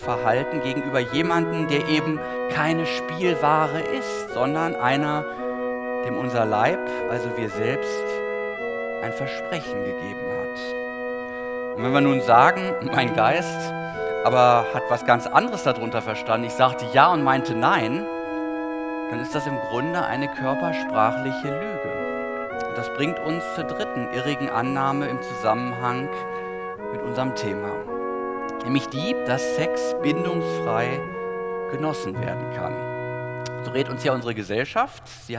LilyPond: <<
  \new Staff \with { instrumentName = "trumpet" } { \time 4/4 \tempo 4 = 56 b'4. cis''8 dis''4 e''4 | fis''4 dis''4 b'4 e''4~ | e''4 dis''2 e''4 | g''4 fis''8 g''16 a''16 fis''2 |
gis''2 a''4 gis''8 fis''8 | e''4 fis''8 e''8 dis''4 cis''4~ | cis''4 b'4 cis''4 dis''4 | cis''2 b'2 | }
  \new Staff \with { instrumentName = "horn" } { \time 4/4 fis'4 gis'8 ais'8 b'2 | cis''4 b'4 fis'4 b'4 | cis''4 b'2.~ | b'4 c''4 b'2~ |
b'2 cis''4 dis''4 | cis''2~ cis''8 b'4. | ais'4 gis'4 fis'8 e'8 dis'4 | gis'4 fis'2. | }
  \new Staff \with { instrumentName = "trombone" } { \time 4/4 dis'4 e'4 fis'4 gis'4 | fis'2 dis'4 gis'4 | fis'2. b4 | e'2. dis'4 |
e'2. dis'4 | gis'4 fis'2.~ | fis'4 dis'4 cis'4 b4~ | b4 ais4 dis'2 | }
  \new Staff \with { instrumentName = "tuba" } { \time 4/4 b4 e4 b4 ais8 gis8 | ais4 b4. ais8 gis4 | ais4 b2 g8 fis8 | e4 a4 b2 |
e'4 dis'4 cis'4 c'4 | cis'8 b8 ais4 b4 fis4~ | fis4 gis4 ais4 b4 | e4 fis4 b,2 | }
>>